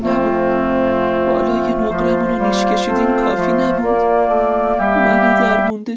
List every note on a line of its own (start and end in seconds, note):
0.00 1.88 F2
0.00 2.38 A3
0.00 1.91 C4
0.00 1.89 F4
1.88 2.36 F3
1.88 4.77 F4
1.88 3.80 C5
2.38 2.86 G3
2.38 2.85 A#3
2.87 3.34 A3
2.87 3.35 C4
3.35 3.81 F3
3.35 3.82 A3
3.81 4.27 A#3
3.81 5.70 A#3
3.81 4.79 D5
4.27 4.75 A3
4.77 5.70 G3
4.77 5.70 G4
4.77 5.70 E5